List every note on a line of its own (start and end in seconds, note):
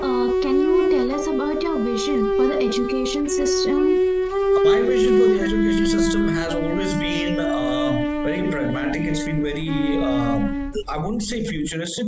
0.00 1.07 F#4
1.10 3.24 G4
3.26 4.30 F#4
4.30 4.84 G4
4.84 5.37 F#4
5.39 6.46 E4
6.47 9.65 D4
9.65 10.72 C#4